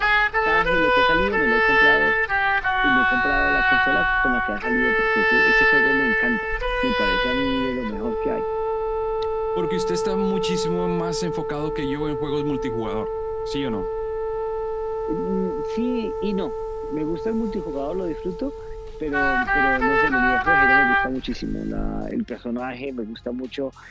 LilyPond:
\new Staff \with { instrumentName = "oboe" } { \time 4/4 \tempo 4 = 91 gis'8 a'8 b'4 a'4. g'8 | fis'2. a'4~ | a'2 b'2 | a'1~ |
a'1~ | a'1~ | a'1~ | a'4 fis'8 g'8 a'8 fis'8 g'4 | }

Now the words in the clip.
Cada Halo que ha salido me lo he comprado y me he comprado la consola con la que ha salido porque ese juego me encanta. Me parece a mí de lo mejor que hay. Porque usted está muchísimo más enfocado que yo en juegos multijugador, ¿sí o no? Mm, sí y no. Me gusta el multijugador, lo disfruto, pero, pero no sé, el universo de Halo me gusta muchísimo. el personaje me gusta mucho,